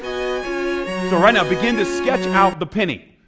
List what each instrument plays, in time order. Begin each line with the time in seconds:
0.00 cello B3, viola F#4, violin D#5 G#5
0.42 cello C#4, viola F4, violin C#5
0.86 cello F#3, viola F#4, violin A#5
1.26 cello B3, violin D#5 G#5
1.70 cello C#4, viola F4, violin C#5
2.08 cello F#3, viola F#4
2.14 violin A#5
2.33 viola F4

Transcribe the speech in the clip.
So, right now, begin to sketch out the penny.